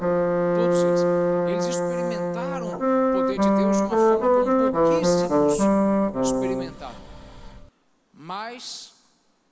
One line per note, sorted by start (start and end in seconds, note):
0.00 2.78 F3
2.79 3.34 C4
3.36 3.89 G3
3.89 4.17 A3
4.20 4.44 B3
4.44 4.72 C4
4.72 5.00 E3
5.00 5.28 F3
5.28 5.56 D3
5.57 6.11 G3
6.11 6.67 C3